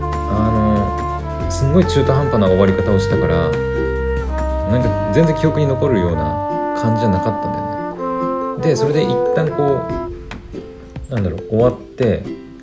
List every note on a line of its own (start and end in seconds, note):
0.00 1.22 F4
1.22 1.83 E4
1.83 2.43 A4
2.43 4.27 A#4
4.27 6.11 D#4
6.11 7.95 D4
7.96 8.57 C4
8.57 8.73 B3
8.74 8.89 A3
8.90 9.48 B3
9.48 10.09 E4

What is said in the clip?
あのすんごい中途半端な終わり方をしたからなんか全然記憶に残るような感じじゃなかったんだよね。でそれで一旦こうなんだろう終わって